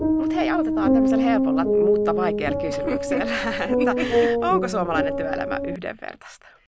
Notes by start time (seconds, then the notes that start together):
0.00 D#4
0.84 C4
1.63 G#3
2.46 C#4
3.68 B3
4.10 A#3
4.49 F#3
4.94 C#4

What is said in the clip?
Mutta hei, aloitetaan tämmöisellä helpolla, mutta vaikealla kysymyksellä, että onko suomalainen työelämä yhdenvertaista?